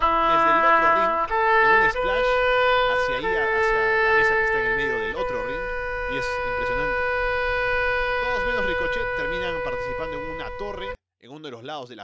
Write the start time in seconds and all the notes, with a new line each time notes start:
0.00 E4
1.29 A4
1.94 B4
3.22 A4
5.16 B4